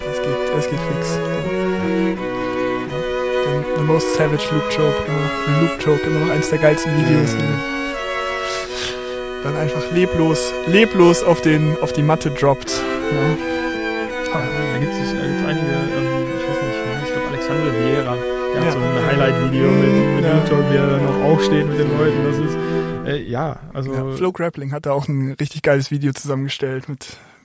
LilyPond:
<<
  \new Staff \with { instrumentName = "violin" } { \time 4/4 \tempo 4 = 83 d''4 cis''2 b'4 | dis''4 b'4 dis''4 e''4 | fis''4 gis''4 fis''4 e''4 | dis''1~ |
dis''4. e''8 fis''8 g''4 fis''8~ | fis''8 g''2 fis''4. | e''4 dis''4 e''4 c''4 | d''4 b'4 a'4 g'4 | }
  \new Staff \with { instrumentName = "violin" } { \time 4/4 b'2 ais'4 fis'4 | b'4 fis'4 b'4 cis''4 | b'2 cis''2 | b'1~ |
b'4. g'8 a'8 b'4.~ | b'2 c''4. b'8~ | b'8 a'8 b'2 a'4~ | a'4 g'4 e'2 | }
  \new Staff \with { instrumentName = "viola" } { \time 4/4 fis'4 gis'4 fis'8 e'8 dis'4 | fis'4 dis'4 gis'2 | fis'4 e'4 cis'4 fis'4~ | fis'1~ |
fis'4. e'2 dis'8~ | dis'8 e'2. dis'8 | e'4 fis'4 gis'4 e'4 | d'2 c'4 b4 | }
  \new Staff \with { instrumentName = "cello" } { \time 4/4 b4 e4 fis4 b,4 | b4. ais8 gis4 cis'4 | dis'4 e'4 ais2 | b1~ |
b4. c'4 b8 a8 b8 | a8 g8 fis8 e8 c'8 b8 a8 b8 | c'4 b4 e4 a8 g8 | fis4 g4 a4 e4 | }
>>